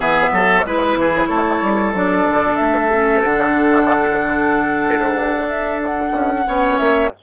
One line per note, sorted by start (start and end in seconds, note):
0.00 0.31 E3
0.00 0.63 B3
0.00 0.29 G#4
0.00 0.64 E5
0.31 0.64 F#3
0.31 0.65 A4
0.65 0.96 G#3
0.65 1.94 E4
0.65 0.98 B4
0.65 1.26 B4
0.96 1.28 E3
0.96 1.28 G#4
1.26 1.61 A3
1.26 6.44 A4
1.26 1.91 C#5
1.62 1.94 G3
1.94 2.26 F#3
1.94 2.91 D4
1.94 2.56 D5
2.29 2.59 D3
2.56 3.24 A3
2.56 3.20 E5
2.92 3.23 C#4
3.23 5.14 D3
3.23 6.45 D4
3.23 5.48 F#5
5.14 6.11 D4
5.48 5.80 E5
5.85 6.77 F#5
6.13 6.45 C#4
6.45 6.79 B3
6.45 7.10 C#4
6.45 7.10 C#5
6.77 7.10 A#3
6.77 7.10 E5